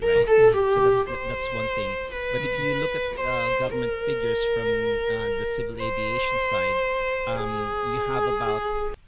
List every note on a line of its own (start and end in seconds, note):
0.01 0.27 A#4
0.27 0.53 A4
0.53 1.06 G4
1.06 2.11 C5
2.11 3.16 B4
3.17 3.69 C5
3.70 5.79 A#4
5.79 7.35 C5
7.35 8.93 G#4